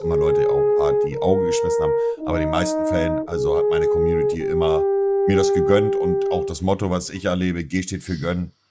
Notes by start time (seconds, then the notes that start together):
0.00 G#4
1.11 A#4
2.17 D#4
3.28 G#4
4.39 G4